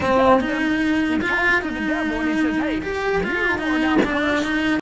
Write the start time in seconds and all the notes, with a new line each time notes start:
0.01 C4
0.40 D#4
1.21 F4
1.61 D#4
2.81 G4
3.23 F4
3.58 D#4
4.04 D4
4.43 D#4